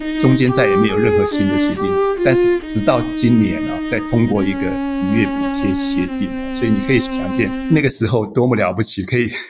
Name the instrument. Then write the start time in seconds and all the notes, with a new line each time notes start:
viola
0.00 D#4
0.48 G4
0.88 G#4
1.31 D4
1.75 G4
2.17 F4
2.61 D#4
4.35 C#4
6.07 C4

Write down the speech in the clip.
中间再也没有任何新的协定。但是直到今年啊，再通过一个渔业补贴协定啊，所以你可以想见那个时候多么了不起，可以